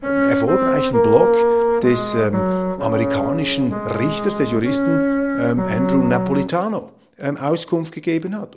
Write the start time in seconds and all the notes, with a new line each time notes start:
0.02 C#4
0.46 C4
0.92 A#3
1.82 G#3
2.32 F#3
2.77 C#3
3.69 G#3
4.62 C#4
5.56 F#3